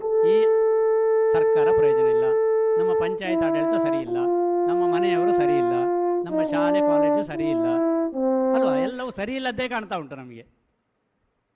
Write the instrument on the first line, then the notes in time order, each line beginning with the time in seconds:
horn
0.00 A4
3.24 E4
4.06 F4
6.29 D#4
6.47 D4
7.33 E4
8.12 C4